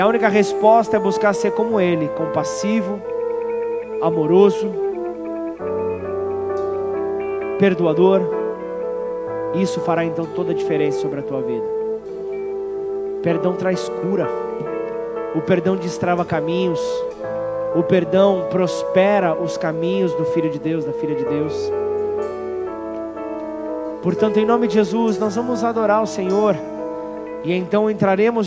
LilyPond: \new Staff \with { instrumentName = "horn" } { \time 4/4 \tempo 4 = 70 g'4 a'8 ais'8 c''4. ais'8~ | ais'8 a'4 g'16 f'16 e'8 a'8 g'4~ | g'4 a'4 b'2 | g'4 a'4 g'2 |
ais'2. b'4 | c''4 cis''2 b'4 | ais'4 gis'4 fis'8 e'8 dis'4 | gis'4 fis'8 e'8 dis'2 | }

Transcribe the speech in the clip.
a única resposta é buscar ser como Ele, compassivo, amoroso, perdoador. Isso fará então toda a diferença sobre a tua vida. Perdão traz cura. O perdão destrava caminhos. O perdão prospera os caminhos do filho de Deus, da filha de Deus. Portanto, em nome de Jesus, nós vamos adorar o Senhor. E então entraremos